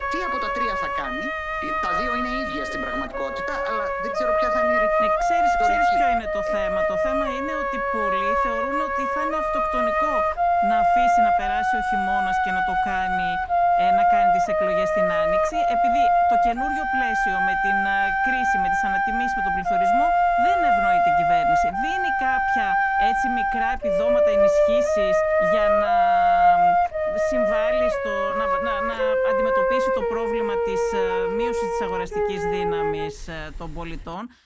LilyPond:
\new Staff \with { instrumentName = "flute" } { \time 4/4 \tempo 4 = 58 cis''4 dis''2 cis''4 | dis''4 f''4 dis''4 cis''4~ | cis''4 dis''4 f''4 fis''4~ | fis''4 f''4 dis''4 f''4 |
g''2. f''4~ | f''4 g''2 d''4 | dis''4 f''4 dis''4 cis''4 | c''4 ais'2 gis'4 | }